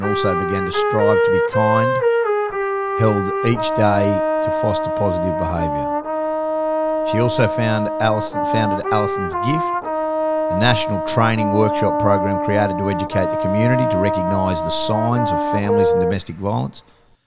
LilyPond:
\new Staff \with { instrumentName = "trombone" } { \time 4/4 \tempo 4 = 119 g'4. gis'8 ais'4 c''4 | ais'8 gis'8 g'2 dis'4~ | dis'2. d'4 | dis'1~ |
dis'8 d'4 g'4 f'4 dis'8~ | dis'2~ dis'8 d'4.~ | d'2 dis'2~ | dis'2 d'4 ais4 | }